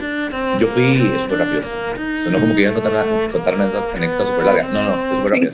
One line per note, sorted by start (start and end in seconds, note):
0.00 0.31 D4
0.31 0.61 C4
0.61 0.94 A#3
0.98 1.29 C4
1.29 1.62 D4
1.62 1.95 A#3
1.95 2.62 D#4
2.64 3.29 A3
3.29 3.96 A#3
3.97 4.61 B3
4.61 5.27 C4